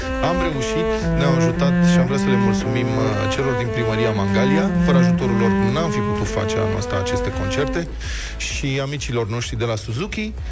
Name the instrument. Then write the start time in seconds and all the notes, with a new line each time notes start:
cello
0.00 C4
0.52 A3
1.02 E3
1.55 F3
2.08 G3
2.62 C3
3.12 C4
3.39 B3
3.65 A3
4.15 G3
4.66 F3
5.22 G3
5.72 G#3
6.27 A3
6.78 B3
7.30 C4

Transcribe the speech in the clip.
Am reușit, ne-au ajutat și am vrea să le mulțumim uh, celor din primăria Mangalia. Fără ajutorul lor n-am fi putut face anul ăsta aceste concerte și amicilor noștri de la Suzuki.